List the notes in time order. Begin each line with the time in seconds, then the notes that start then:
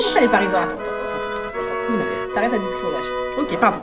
0.00 B3 D#4 F#4 B4
0.37 A#3 C#5
0.74 G#3 G#4 B4 E5
1.52 A#3 F#4 C#5
2.28 B3 B4 D#5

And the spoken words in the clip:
Ça, les Parisiens? Attends, attends, attends, attends, attends, attends, attends. Oui, madame. T'arrêtes la discrimination. Ok, pardon.